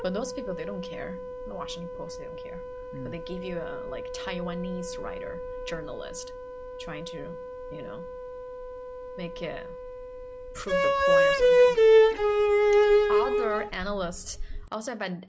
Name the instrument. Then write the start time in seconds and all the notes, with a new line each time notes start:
violin
0.00 B4
10.67 C#5
11.39 B4
11.75 A4
12.16 G#4